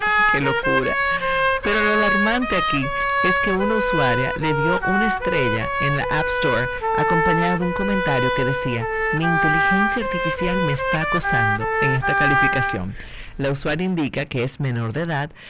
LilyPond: \new Staff \with { instrumentName = "oboe" } { \time 4/4 \tempo 4 = 150 gis'4 ais'8 c''8 cis''4 c''4 | cis''2 dis''4 cis''4~ | cis''4 b'2 ais'4 | fis'4 b'4 cis''4 b'4~ |
b'4 a'2 b'4~ | b'2 a'4 g'4~ | g'4 c''4 b'4 c''8 d''8 | g'4 a'4 g'2 | }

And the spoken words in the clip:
Ay, qué locura. Pero lo alarmante aquí es que una usuaria le dio una estrella en la App Store acompañada de un comentario que decía, mi inteligencia artificial me está acosando en esta calificación. La usuaria indica que es menor de edad,